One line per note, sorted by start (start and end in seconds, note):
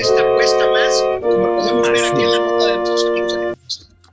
0.00 1.20 A3
0.00 1.20 F#4
0.00 1.18 C5
0.00 1.18 D#5
1.21 3.54 A#3
1.21 3.54 F4
1.21 3.54 A#4
1.21 3.54 D5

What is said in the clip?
esta cuesta más, como podemos ver Así aquí en es. la nota de nuestros amigos de Economista.